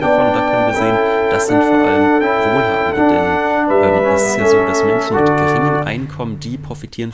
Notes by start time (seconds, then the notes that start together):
0.00 B3 D4 D5 G5
0.74 C#4 E4 A4
1.48 D4 F#5
2.20 C#4 E4 G5
2.93 D4 F#5
3.66 G3 B4 E5
4.02 C#4
4.21 B3
4.38 A3 C#4 A4
5.12 D3 F#4 D5